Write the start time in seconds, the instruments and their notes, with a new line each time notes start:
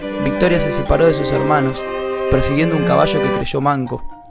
0.00 cello G3, viola D4, violin B4 D5
0.44 viola D#4
0.64 viola F4
0.86 cello C3, viola D#4, violin G4 C5
1.72 cello C4, viola G4, violin C5 D#5
2.56 cello F3, viola G#4, violin D5
2.99 cello G3, viola G4, violin B4